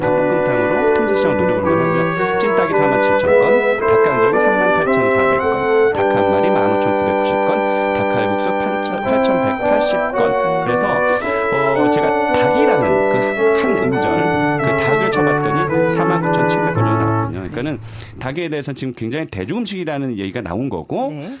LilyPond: <<
  \new Staff \with { instrumentName = "trumpet" } { \time 4/4 \tempo 4 = 111 b'2. cis''4~ | cis''4 b'4 e''4 c''4 | d''4 e''4 fis''4 g''4~ | g''1~ |
g''2~ g''8. fis''4 d''16~ | d''8. e''4 fis''2 e''16~ | e''4.~ e''16 fis''4~ fis''16 e''4 | d''8 cis''8 b'8 a'8 b'4 a'4 | }
  \new Staff \with { instrumentName = "horn" } { \time 4/4 fis'2 b'2 | ais'4 b'2 a'4~ | a'8 g'4. a'4 b'4~ | b'1~ |
b'8. c''4 d''4 cis''4 b'16~ | b'8. a'2 b'4~ b'16~ | b'8. a'2.~ a'16~ | a'2 gis'4 e'4 | }
  \new Staff \with { instrumentName = "trombone" } { \time 4/4 d'2. g'4 | fis'8 e'8 d'4 b4 e'4 | d'4 c'2 d'4~ | d'1~ |
d'8. e'4 d'8 e'8 fis'4~ fis'16~ | fis'8. e'4 d'2~ d'16~ | d'8. cis'4 d'4~ d'16 cis'8 a8 | fis'4 b8 cis'8 d'4 cis'4 | }
  \new Staff \with { instrumentName = "tuba" } { \time 4/4 b4. a8 g8 fis8 e4 | fis4 g4 gis4 a4 | b4 c'4 a4 g4~ | g1~ |
g8. c'4 b4 ais4 b16~ | b8. cis'4 d'8 cis'8 b8 a8 g16~ | g8. a8 g16 fis8 e8 d8 cis4 | d4 e2 a,4 | }
>>